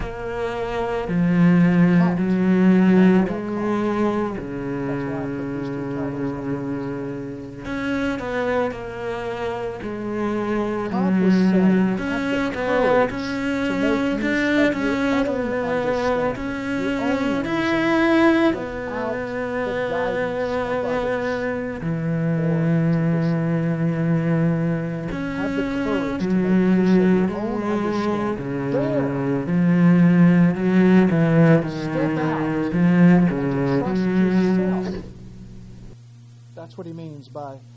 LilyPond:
\new Staff \with { instrumentName = "cello" } { \time 4/4 \tempo 4 = 55 ais4 f4 fis4 gis4 | cis2. cis'8 b8 | ais4 gis4 fis4 cis'8 b8 | cis'4 d'8 cis'8 b4 cis'4 |
e'4 b2. | e2. cis'4 | fis4 gis4 cis4 f4 | fis8 e8 dis4 f8 cis8 fis4 | }